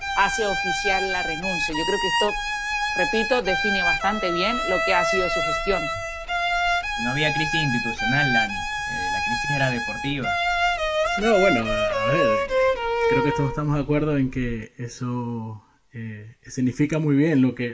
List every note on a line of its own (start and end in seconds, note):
0.00 1.42 G5
1.42 1.70 G#5
1.72 2.28 A#5
2.28 3.41 G#5
3.45 4.00 G5
4.00 6.26 E5
6.28 6.83 F5
6.83 7.96 G#5
7.97 8.48 G5
8.48 10.18 G#5
10.23 10.78 F5
10.78 11.06 D#5
11.06 11.20 F5
11.20 11.33 F#5
11.33 11.61 F5
11.64 11.91 D#5
11.91 12.48 C#5
12.48 12.75 C5
12.75 13.60 A#4